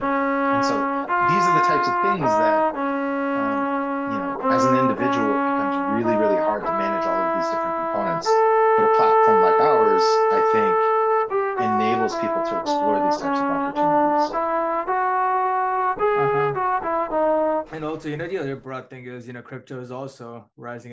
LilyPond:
\new Staff \with { instrumentName = "trombone" } { \time 4/4 \tempo 4 = 109 cis'2 f'2 | dis'4 cis'2. | c'4 cis'2 dis'4 | e'2. a'4~ |
a'1~ | a'8 g'8 fis'4 e'4 d'4 | cis'4 d'4 e'4 fis'4~ | fis'4 gis'4 fis'8 e'8 dis'4 | }